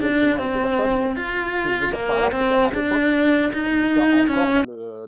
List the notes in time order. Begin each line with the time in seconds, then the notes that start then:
0.00 D4
0.38 C4
1.15 F4
1.92 A#3
2.31 C4
2.73 D4
3.52 D#4
4.27 C#4